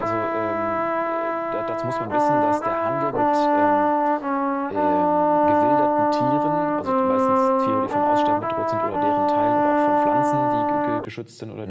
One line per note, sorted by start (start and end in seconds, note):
0.00 2.10 E4
2.10 2.61 D4
2.61 3.13 E4
3.16 4.21 D4
4.21 4.73 C#4
4.73 6.84 D4
6.84 7.89 C4
7.90 8.41 D4
8.41 8.92 E4
8.92 11.03 D4